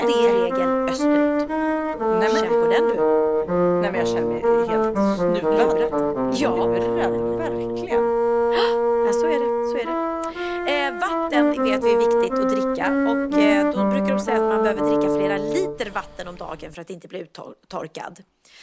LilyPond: \new Staff \with { instrumentName = "bassoon" } { \time 4/4 \tempo 4 = 122 ais4 c'4 d'4 dis'4 | a4 ais4 dis4 f4 | ais,4 ais8 a8 g8 f8 dis4 | d8 c8 ais,2. |
ais1 | e'4 f'4. e'8 d'8 c'8 | ais4 c'4 cis'4 d'4 | g4 a4 d2 | }